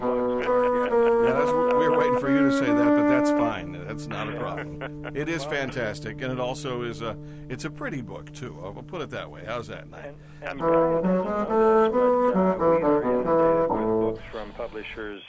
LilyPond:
\new Staff \with { instrumentName = "bassoon" } { \time 4/4 \tempo 4 = 136 b,4 b4 ais4 b4~ | b4 cis'4 d'2 | d1~ | d1~ |
d1~ | d1 | e4 fis8 gis8 a4 b4 | fis8 e8 d8 b,8 e4 a,4 | }